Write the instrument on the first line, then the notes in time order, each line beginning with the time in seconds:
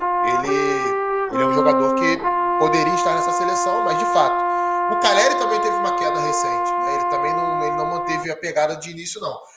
trombone
0.00 F4
0.46 G4
1.31 C4
2.22 F4